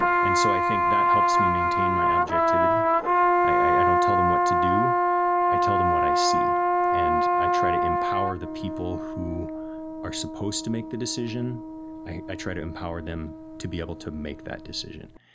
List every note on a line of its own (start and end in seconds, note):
0.00 2.28 F4
2.28 3.04 E4
3.04 8.34 F4
8.34 15.17 D#4